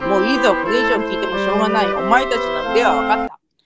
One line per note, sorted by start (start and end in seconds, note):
0.00 0.31 C4
0.00 1.33 E4
0.00 0.66 G4
0.00 1.32 C5
0.31 0.64 B3
0.65 1.31 A3
0.65 0.98 A4
0.99 1.65 C5
1.32 1.95 G3
1.32 2.65 G4
1.32 1.98 D5
1.66 1.95 B4
1.95 2.28 C4
1.95 3.27 C5
1.95 2.62 E5
2.34 2.63 B3
2.62 3.27 A3
2.62 3.27 C4
2.62 3.27 F5